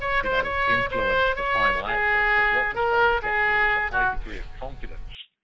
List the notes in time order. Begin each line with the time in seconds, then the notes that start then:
0.00 C#5
0.23 C5
0.43 C#5
0.91 C5
1.36 C#5
1.87 G#4
2.74 A#4
3.22 G#4
3.91 F#4